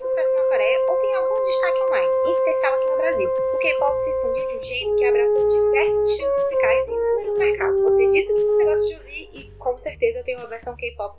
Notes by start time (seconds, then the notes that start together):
0.00 C5
4.81 G#4
6.19 C#5
6.52 C5
6.87 A#4
7.23 G#4
7.57 G4
8.25 G#4